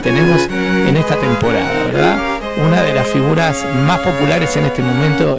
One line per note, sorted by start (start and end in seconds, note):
0.00 0.48 C#3
0.00 0.48 F4
0.00 0.24 C#5
0.00 0.48 G#5
0.24 0.48 B4
0.48 0.95 F#3
0.48 0.96 C#4
0.48 0.95 A#4
0.48 0.95 F#5
0.95 1.45 G#3
0.95 1.43 B4
0.95 1.19 D#5
1.01 1.45 G#4
1.22 1.42 F5
1.42 1.67 A#3
1.42 1.69 C#4
1.42 1.91 A#4
1.42 1.90 F#5
1.67 1.90 C4
1.67 1.92 D#4
1.91 2.40 C#4
1.91 2.16 F4
1.91 2.15 G#4
1.91 2.40 F5
2.16 2.39 G4
2.16 2.40 A#4
2.39 3.35 G#3
2.39 4.77 G#4
2.39 3.35 C5
2.39 3.35 D#5
3.35 4.06 C#4
3.35 5.25 C#5
3.35 4.79 F5
4.06 4.30 C#3
4.30 4.77 B3
4.79 5.26 A#3
4.79 5.26 C#4
4.79 5.26 F#5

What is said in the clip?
tenemos en esta temporada, ¿verdad? Una de las figuras más populares en este momento